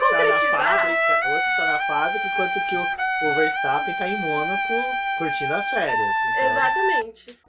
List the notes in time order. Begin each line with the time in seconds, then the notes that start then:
0.00 D5
0.64 E5
1.22 F#5
1.79 G5
2.97 F#5
3.53 G5
5.86 A5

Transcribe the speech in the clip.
tá na concretizar. fábrica, é o outro que tá na fábrica, enquanto que o, o Verstappen tá em Mônaco curtindo as férias. Então, Exatamente.